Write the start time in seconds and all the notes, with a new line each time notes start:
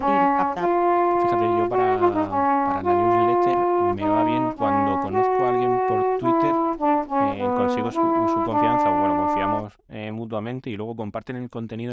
0.00 C#4
0.58 F4
1.69 F#4
1.97 F4
2.11 D#4
2.27 C#4
2.81 F4
3.97 D#4
4.54 C#4
5.09 F#4
6.19 E4
6.77 D4
7.06 C#4
7.37 B3
7.92 E4
8.49 D4